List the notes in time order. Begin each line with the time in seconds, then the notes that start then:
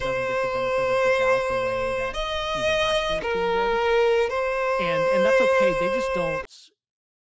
0.00 C5
2.13 D#5
3.22 A#4
4.29 C5